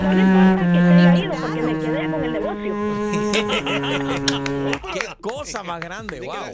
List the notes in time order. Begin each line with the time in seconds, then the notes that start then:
0.00 F#3
0.59 F3
1.22 D#3
2.40 G#3
3.59 C#3